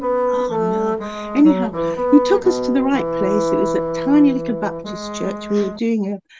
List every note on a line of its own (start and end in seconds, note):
0.00 0.48 B3
0.49 0.97 A3
0.99 1.43 G#3
1.43 1.68 F#3
1.72 1.95 E3
1.95 2.41 B3
2.41 2.90 B2
2.92 4.83 E3
4.83 5.79 G#3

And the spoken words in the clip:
thought, oh no. Anyhow, he took us to the right place. It was a tiny little Baptist church. We were doing